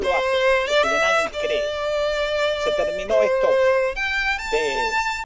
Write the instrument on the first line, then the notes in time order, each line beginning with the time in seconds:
violin
0.03 C5
0.67 D5
0.83 E5
1.33 D5
3.09 C5
3.95 G5
4.38 A5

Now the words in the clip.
lo hace, porque ya nadie cree se terminó esto de